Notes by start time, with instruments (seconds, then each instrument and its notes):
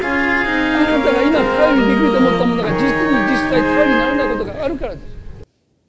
0.00 double bass C#4, cello F4, oboe G#4 F5
0.45 double bass C4, cello D#4
0.90 double bass A#3, cello C#4, oboe A#4
1.33 double bass G#3, cello C4
1.75 double bass G3, cello A#3, oboe D#5
2.19 double bass F3
2.63 double bass D#3, cello D#4, oboe G#4 C#5
3.11 oboe G4
3.52 double bass G#3, oboe G#4 C5